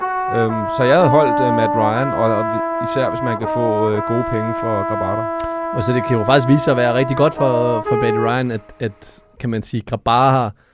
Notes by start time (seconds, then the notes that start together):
0.00 F#4
0.48 E4
0.98 D4
1.93 E4
3.44 D#4
3.94 E4
7.36 D#4
7.85 G#4